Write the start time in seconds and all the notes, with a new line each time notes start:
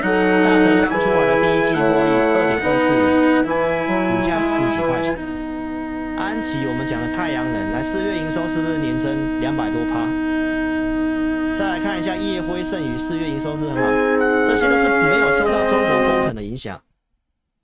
0.00 F#3 D#4 A4 F#5
0.87 E3 E4 G#4 G#5
1.73 A3 C#5 F#5
2.60 B3 D#4 B4
3.44 E3 E4 G#5
3.86 F#3
4.32 G#3
4.74 E3
5.16 B3 D#4 F#5
13.73 C4 G#4 G#5
14.19 F#5
14.59 C#4 F5
15.45 G#3 C4 D#5
15.88 F#4